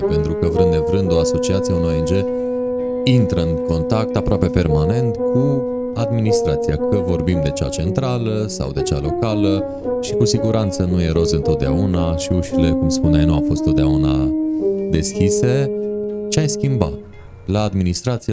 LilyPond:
\new Staff \with { instrumentName = "tuba" } { \time 4/4 \tempo 4 = 113 gis4 ais4 b2~ | b1~ | b8. ais4 b4. cis'8 ais16~ | ais8. b4 cis'4 fis4~ fis16~ |
fis8 fis'8 f'8 dis'8 cis'8 b8 gis8 cis'8~ | cis'8 fis8 gis8 ais8 c'8 cis'4 c'8~ | c'8 d'4 dis'2 g8~ | g8 gis2.~ gis8 | }